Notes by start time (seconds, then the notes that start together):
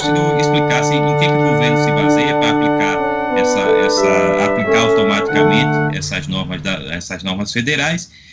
0.00 D3 D4 A4 F#5
2.00 D4
2.98 C#4
3.29 B3 B4
3.64 A3
3.96 G3 E5
4.63 A3 C#4 A4
5.27 D3 A3 F#5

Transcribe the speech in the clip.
o senhor explicasse em que, que o governo se baseia para aplicar essa, essa aplicar automaticamente essas normas, da, essas normas federais,